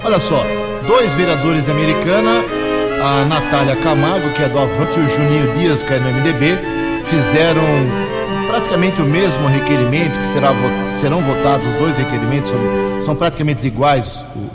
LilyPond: <<
  \new Staff \with { instrumentName = "violin" } { \time 4/4 \tempo 4 = 145 dis''2 f''2 | dis''4 cis''4 dis''4 e''8 fis''8 | gis''4 a''8 g''8 fis''4 e''4~ | e''2 fis''4. g''8 |
a''4 g''4 a''4 ais''4~ | ais''2 a''2 | g''2. e''4 | fis''2 b'2 | }
  \new Staff \with { instrumentName = "violin" } { \time 4/4 c''2 cis''2 | c''4 ais'4 gis'4. a'8 | b'4 a'2.~ | a'1~ |
a'4 d''4 c''4 b'8 c''8 | d''2 dis''4 d''4 | b'2. a'4~ | a'2 g'2 | }
  \new Staff \with { instrumentName = "viola" } { \time 4/4 gis'1~ | gis'8 fis'8 f'4 dis'4 cis'4 | d'4 e'4 d'4 cis'4~ | cis'2 d'2 |
e'4 d'4 e'8 fis'8 g'4~ | g'2. fis'4 | d'2. cis'4 | d'1 | }
  \new Staff \with { instrumentName = "cello" } { \time 4/4 gis2 cis'2 | gis4 ais4 c'4 cis'4 | b4 cis'4 d'4 a4~ | a2 d'2 |
cis'4 b4 a4 g8 a8 | g8 a8 ais8 g8 c'4 d'4 | g2. a4 | d2 g2 | }
>>